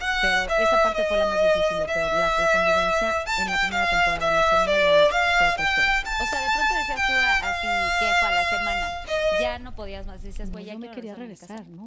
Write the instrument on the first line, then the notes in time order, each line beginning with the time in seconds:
violin
0.00 F#5
0.48 E5
0.94 D#5
1.87 E5
3.26 A5
3.47 G5
3.71 F5
4.20 E5
4.67 D5
5.11 F5
5.57 G5
6.05 A5
6.96 G5
7.42 F5
9.07 D#5